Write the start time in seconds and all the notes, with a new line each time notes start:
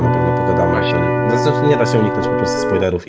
0.00 B2 D4 F#4 B4
2.19 B3
2.53 G#4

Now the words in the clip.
na pewno pogadamy Właśnie. o tym. No, znaczy, nie da się uniknąć po prostu spoilerów